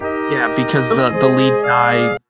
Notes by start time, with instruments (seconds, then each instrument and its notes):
0.00 tuba D#4, trombone G4, horn A#4, trumpet D#5
1.07 tuba G#3, trombone G#4, horn C5
1.61 horn D5, trumpet F5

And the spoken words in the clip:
yeah, because So- the the lead guy